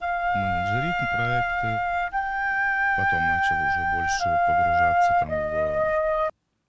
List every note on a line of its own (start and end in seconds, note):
0.00 2.11 F5
2.11 4.19 G5
4.19 5.24 F5
5.27 6.30 D#5